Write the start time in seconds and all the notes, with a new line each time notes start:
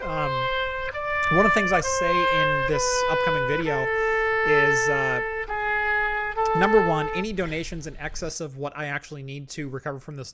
0.00 C5
0.93 D5
1.83 C5
2.71 B4
3.65 A4
5.48 G#4
6.36 A4